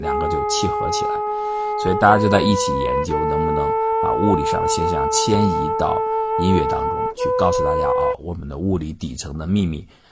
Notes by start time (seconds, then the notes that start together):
0.00 G#4
2.04 B4
3.06 A4
7.16 B4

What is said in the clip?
两个就契合起来，所以大家就在一起研究能不能把物理上的现象迁移到音乐当中去，告诉大家啊，我们的物理底层的秘密。